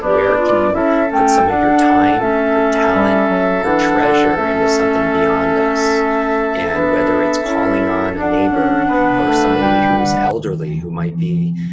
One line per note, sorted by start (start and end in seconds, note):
0.00 0.73 B3
0.00 0.72 D4
0.00 0.37 G4
0.00 0.74 D5
0.37 0.71 F4
0.71 1.09 C#4
0.71 1.06 E4
0.71 8.87 A4
0.71 1.10 E5
1.06 1.47 A3
1.06 1.43 C#4
1.06 1.48 G5
1.44 2.17 D4
1.44 2.18 D4
1.44 2.20 F#5
2.18 2.91 A3
2.18 3.64 C#4
2.18 3.63 E5
2.94 3.29 G3
3.29 3.63 F#3
3.63 3.99 E3
3.63 4.36 D4
3.63 4.35 F#5
4.00 4.36 D3
4.35 6.72 A3
4.35 6.72 C#4
4.35 8.15 E5
6.72 7.43 B3
6.72 7.44 D4
7.43 8.15 C#4
7.43 8.12 E4
8.12 10.29 D4
8.12 8.50 D4
8.19 9.61 F#5
8.50 8.86 C#4
8.87 9.24 B3
8.87 10.31 B4
9.25 9.57 A3
9.57 10.30 G3
9.57 9.97 G5
9.97 10.31 F#5